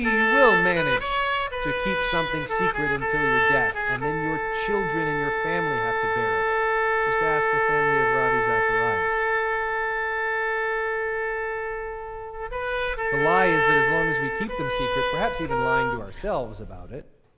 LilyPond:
\new Staff \with { instrumentName = "oboe" } { \time 4/4 \tempo 4 = 120 a'4. b'8 cis''4 b'4~ | b'4 a'8 gis'8 a'4. gis'8 | a'1~ | a'1~ |
a'1~ | a'1~ | a'4 b'4 a'2~ | a'4 b'2 ais'4 | }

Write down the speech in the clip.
you will manage to keep something secret until your death, and then your children and your family have to bear it. Just ask the family of Ravi Zacharias. The lie is that as long as we keep them secret, perhaps even lying to ourselves about it,